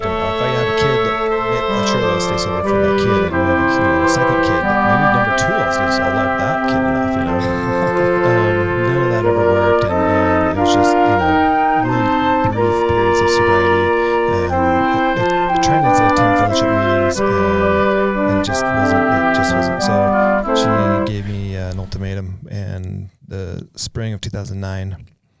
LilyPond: <<
  \new Staff \with { instrumentName = "flute" } { \time 4/4 \tempo 4 = 91 e''2. d''4~ | d''4 c''2 d''4 | e''2. c''4~ | c''2 d''4 dis''4 |
f''4 g''4 a''4 ais''4~ | ais''2 g''4 a''8 g''8~ | g''8 f''8 e''4 d''2 | e''2 d''4 c''4 | }
  \new Staff \with { instrumentName = "oboe" } { \time 4/4 cis''2 c''2 | b'4 g'2.~ | g'2. a'4~ | a'2 ais'4 a'4 |
ais'2 c''4 d''4~ | d''2 c''2 | d''4 c''4 b'2 | g'2~ g'8 f'8 e'4 | }
  \new Staff \with { instrumentName = "clarinet" } { \time 4/4 a'1 | g'4 e'2 b4 | c'1 | f'2. dis'4 |
f'4 dis'2 f'4~ | f'2 e'4 f'8 e'8 | d'4 e'8 f'8 g'4. d'8 | c'2 b4 c'8 e'8 | }
  \new Staff \with { instrumentName = "bassoon" } { \time 4/4 a2~ a8 g8 f4 | g4 c4 e4 g4 | c'2 c4 f4~ | f2 ais4 c'4 |
d'4 dis'4 c'4 ais4~ | ais2 c'4 f4 | b4 c'4 g2 | c8 d8 e8 f8 g4 a8 g8 | }
>>